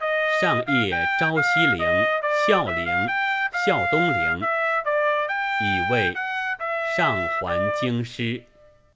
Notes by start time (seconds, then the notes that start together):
0.00 D#5
0.66 F5
0.90 G5
1.35 F5
1.78 D#5
2.22 D5
2.66 E5
2.85 F5
3.07 G5
3.52 F5
4.40 E5
4.84 D5
5.28 G5
6.14 F#5
6.59 E5
7.47 D5